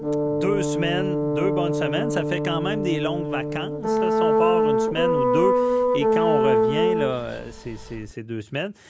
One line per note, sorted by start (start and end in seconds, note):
0.00 3.81 D3
3.81 4.90 A3
4.93 5.99 B3
5.99 7.08 A3